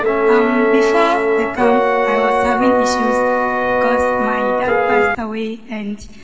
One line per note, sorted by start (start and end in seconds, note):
0.00 1.54 A3
0.00 1.55 A4
0.00 1.56 E5
0.06 1.59 C#4
1.55 2.58 A#3
1.55 4.67 F#4
1.55 2.58 C#5
1.55 2.58 F#5
2.58 4.63 B3
2.58 5.15 B4
2.58 4.65 D#5
4.65 4.89 A#3
4.65 5.15 G#4
4.65 5.15 F5
4.89 5.15 G#3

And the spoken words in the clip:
Um, before the camp, I was having issues because my dad passed away and